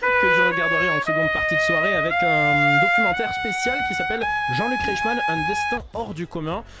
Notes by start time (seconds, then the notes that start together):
0.01 B4
0.51 C#5
1.06 D#5
2.10 F5
3.13 F#5
4.20 G#5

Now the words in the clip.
que je regarderai en seconde partie de soirée avec un documentaire spécial qui s'appelle Jean-Luc Reichmann, un destin hors du commun.